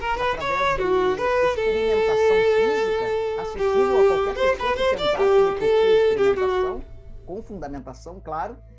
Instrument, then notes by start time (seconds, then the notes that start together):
violin
0.00 A#4
0.17 B4
0.40 C#5
0.78 F#4
1.18 B4
1.56 A4
3.58 G4
4.35 C5
4.59 B4
4.76 C5
4.98 D5
5.17 G4
5.60 A4
6.17 G4
6.36 F#4